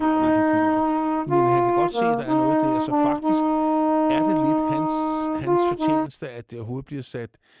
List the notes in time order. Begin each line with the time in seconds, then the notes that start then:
0.00 D#4
1.26 F4
1.91 A#3
2.25 D#4
2.87 D4
3.19 D#4
5.43 F4
5.76 D#4